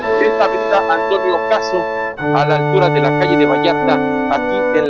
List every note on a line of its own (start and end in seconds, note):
0.00 2.19 A3
0.00 2.16 E4
0.00 2.18 C#5
0.00 2.16 A5
2.16 3.26 D3
2.16 4.86 D4
2.16 4.35 A4
2.16 4.86 F#5
3.26 3.80 D4
3.80 4.34 C4
4.34 4.86 B3
4.34 4.86 B4